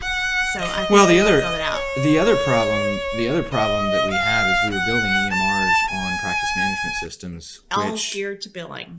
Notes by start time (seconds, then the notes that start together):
0.01 F#5
0.58 D#5
1.74 C#5
3.52 D#5
4.10 F5
4.71 F#5
5.30 A5
5.87 G#5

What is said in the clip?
so I think Well, the other-. The other problem, the other problem that we had is we were building EMRs on practice management systems, all which geared to billing.